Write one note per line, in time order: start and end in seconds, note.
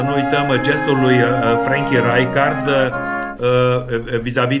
0.00 0.48 C#4
0.00 0.49 C#4
0.00 1.44 G#4
0.00 0.48 F5
0.48 0.96 C4
0.48 0.95 D#4
0.48 0.95 G#5
0.95 2.38 C#4
0.95 1.19 C#4
0.95 1.91 F5
1.19 1.43 C4
1.44 1.70 A#3
1.44 2.39 A#4
1.71 1.92 G#3
1.91 2.40 F#3
1.91 2.86 D#5
2.38 2.87 G#3
2.38 2.85 C4
2.38 2.63 G#4
2.64 2.87 F#4
2.89 3.36 C#3
2.89 3.37 G#3
2.89 3.37 F4
2.89 3.37 C#5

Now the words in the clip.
nu uităm gestul lui Frankie Rijkaard vis-a-vis